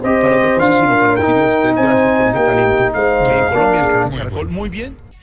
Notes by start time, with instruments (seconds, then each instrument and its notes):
0.00 tuba C4, trombone G4, horn C5, trumpet D#5
0.59 tuba D4, trombone F4, trumpet F5
0.87 horn A#4
1.15 tuba D#4, trombone D#4, trumpet G5
1.75 tuba C4, horn C5, trumpet G#5
2.34 tuba A#3, horn G4, trumpet G5
2.93 tuba G#3, horn C5, trumpet F5
3.51 tuba A#3, trombone D4, horn A#4
3.80 horn G#4